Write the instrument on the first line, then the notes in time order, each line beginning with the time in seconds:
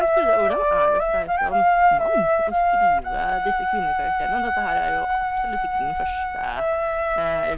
flute
0.00 E5
0.49 D5
0.99 E5
1.27 F5
1.37 G5
1.50 F5
1.99 E5
2.50 F5
3.03 F#5
6.55 E5